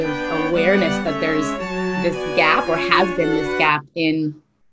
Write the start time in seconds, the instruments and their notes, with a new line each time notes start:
0.00 cello B3, viola D4, violin B4 G5
0.28 violin C#5
0.52 cello G3, viola B3, violin D5 F#5
1.03 cello A3, viola C#4, violin C#5 E5
1.32 cello G#3
1.59 cello F#3, viola F#4, violin A5
2.12 cello B3, violin D5 G#5
2.64 cello C#4, viola F4, violin C#5
2.91 cello D4
3.15 viola F#4, violin A4 F#5
3.44 violin B4